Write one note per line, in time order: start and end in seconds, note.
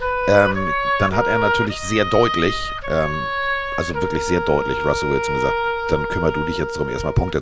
0.00 0.54 B4
0.54 1.11 C#5
1.11 1.68 A#4
1.68 2.81 D#5
2.82 3.94 C#5
3.94 7.33 A#4